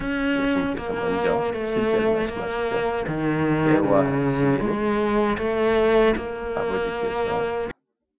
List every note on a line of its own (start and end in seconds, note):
0.00 0.76 C#4
0.77 1.53 A#3
1.53 2.28 A3
2.28 3.05 A#3
3.07 3.83 D#3
3.83 4.60 C#3
4.60 5.37 G#3
5.37 6.14 A3
6.16 7.70 A#3